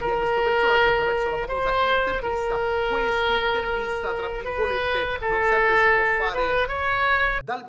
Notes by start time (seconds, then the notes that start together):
0.00 A#4
1.48 C5
2.22 A#4
4.44 B4
5.21 A4
6.34 B4
6.68 C#5